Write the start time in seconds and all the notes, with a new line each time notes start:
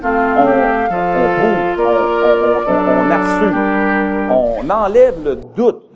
0.00 A3 C4 F4 F5
0.45 G4
0.88 F3 F4 A4
1.75 A#3 A#4 D5
2.65 F#3 D4 A4
3.51 G3 G4 A#4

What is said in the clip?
on, on prouve, on, on, on, assure, on enlève le doute